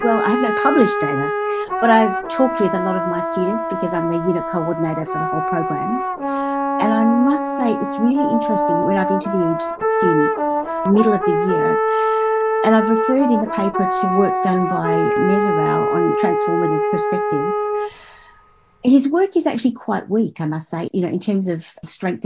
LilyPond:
\new Staff \with { instrumentName = "trombone" } { \time 4/4 \tempo 4 = 107 gis'2. fis'4 | e'1~ | e'4 fis'2 cis'4~ | cis'2~ cis'8 d'4.~ |
d'8 e'4 a'4 d'8 e'8 fis'8 | gis'8 a'2. d'8 | e'8 fis'2 gis'4.~ | gis'1 | }